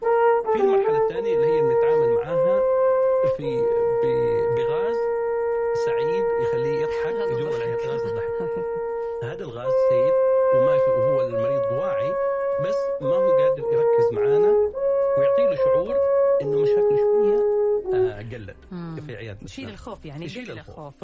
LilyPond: \new Staff \with { instrumentName = "horn" } { \time 4/4 \tempo 4 = 106 ais'8. a'16 g'8 a'8 ais'2 | c''2 ais'2~ | ais'1~ | ais'1~ |
ais'4 c''2. | cis''2. c''4 | ais'4 gis'4 cis''4. c''8 | cis''4 gis'2~ gis'8 fis'8 | }